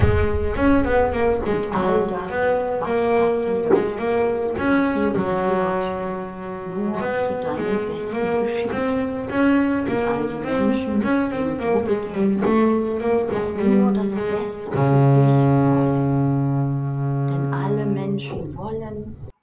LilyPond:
\new Staff \with { instrumentName = "double bass" } { \time 4/4 \tempo 4 = 105 gis4 cis'8 b8 ais8 gis8 fis4 | b4 ais4. gis8 ais4 | cis'4 fis2.~ | fis16 b4 gis4 ais4 c'8.~ |
c'16 cis'4 ais4 c'4 cis'8 c'16~ | c'16 ais8 gis8 g8 a4 ais8 gis8 g16~ | g8. gis4 cis2~ cis16~ | cis1 | }